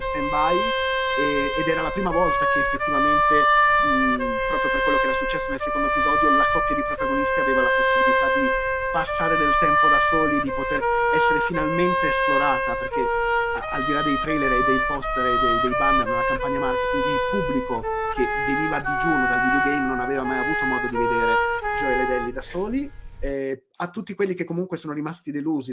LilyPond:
\new Staff \with { instrumentName = "oboe" } { \time 4/4 \tempo 4 = 86 c''2. cis''4 | d''2 c''2 | d''2 c''2~ | c''4 d''2 c''8 ais'8~ |
ais'8 c''2 ais'4 dis''8~ | dis''8 d''4 dis''4 d''8 c''8 b'8~ | b'4. a'8 gis'4 fis'4~ | fis'4 gis'4 ais'4 gis'4 | }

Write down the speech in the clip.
stand-by eh, ed era la prima volta che effettivamente proprio per quello che era successo nel secondo episodio, la coppia di protagonisti aveva la possibilità di passare del tempo da soli, di poter essere finalmente esplorata, perché a, al di là dei trailer e dei poster e dei, dei banner nella campagna marketing, il pubblico che veniva a digiuno dal videogame non aveva mai avuto modo di vedere Joel ed Ellie da soli eh, a tutti quelli che comunque sono rimasti delusi